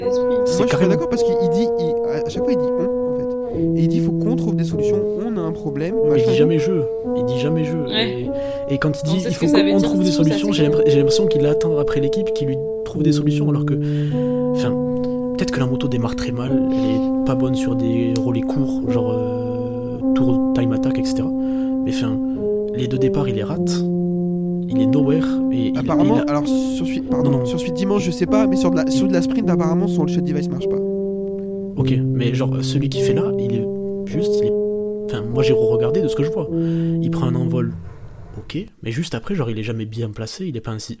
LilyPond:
\new Staff \with { instrumentName = "tuba" } { \time 4/4 \tempo 4 = 51 b4 ais4 b4 e4 | gis4 a4 b4 cis'4 | d'4 a2 d4 | b2 c'2 |
b4 c'2 gis8 g8 | f4 c'4 d'8 c'8 b4 | c'4 f4 g4 c4 | g4 gis4 a4 e4 | }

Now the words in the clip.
d'esprit. hein. C'est Moi, je suis pas d'accord parce qu'il dit, il- à chaque fois, il dit on en fait. Et il dit faut qu'on trouve des solutions. On a un problème. Ouais, mais il dit jamais jeu. Il dit jamais jeu. Ouais. Et, et quand il dit il faut ça qu'on trouve des je ça solutions, j'ai l'impression qu'il attend après l'équipe qui lui trouve des solutions alors que. Enfin, peut-être que la moto démarre très mal, elle est pas bonne sur des relais courts, genre euh, tour time attack, etc. Mais enfin, les deux départs, il les rate. Il est nowhere. Et il- Apparemment, il a- alors sur celui, pardon, Non, non. sur de dimanche, je sais pas, mais sur de la, sur de la sprint, apparemment, son shot device marche pas. Ok, mais genre, celui qui fait là, il est juste, il est. Enfin, moi j'ai regardé de ce que je vois. Il prend un envol, ok, mais juste après, genre, il est jamais bien placé, il est pas ainsi.